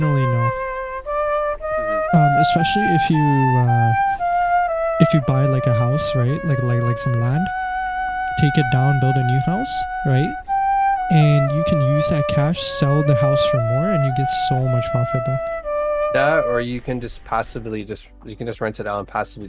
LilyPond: \new Staff \with { instrumentName = "flute" } { \time 4/4 \tempo 4 = 115 c''2 d''4 dis''4 | f''4 g''4 a''4 g''4 | f''4 e''4 d''2 | cis''2 fis''2~ |
fis''1 | g''4 fis''8 e''8 d''2 | cis''4 d''4 e''4 fis''4 | e''2 d''2 | }